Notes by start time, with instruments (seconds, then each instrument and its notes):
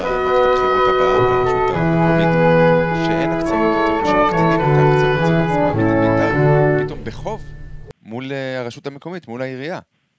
0.00 double bass B3, horn F#4, flute B4, oboe D#5
1.18 double bass B2
1.45 flute A4
1.72 double bass E3, horn E4, flute G#4, oboe B4
2.31 horn B3
2.89 horn E4
3.44 flute A4, oboe C#5
3.50 double bass A3
3.73 double bass G#3
4.02 double bass F#3, horn D4, oboe D5
4.31 double bass E3, horn E4, oboe C#5
4.58 double bass D3, horn F#4, oboe B4
5.15 double bass E3, horn E4, flute G#4
5.48 horn D4
5.71 double bass A2, horn C#4, flute E4, oboe A4
6.29 double bass D3, horn D4, flute F#4